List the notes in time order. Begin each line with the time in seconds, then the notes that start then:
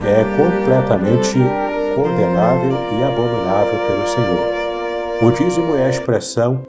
0.00 G3 A#3 D4 G4
1.00 C4 A4
1.33 D4 G4 A#4
1.68 A#4
2.01 F3 F4 C5
2.37 A4
2.69 A#3 A#4 D5